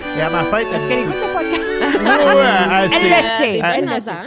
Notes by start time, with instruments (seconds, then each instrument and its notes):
0.00 cello B3, viola D4, violin D5 G5
0.27 viola E4
0.53 cello A3, viola F#4, violin C#5 A5
1.09 cello B3, violin D5 G5
1.37 cello C#4, viola E4, violin A4
1.64 cello D4, viola F#4, violin F#5
1.92 viola G4, violin B4 E5
2.22 cello G3
2.47 viola F#4
2.72 cello A3, viola E4, violin C#5 A5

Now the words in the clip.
Et à ma fête, Est-ce qu'elle écoute le podcast? Oui, oui, elle, elle Elle le sait.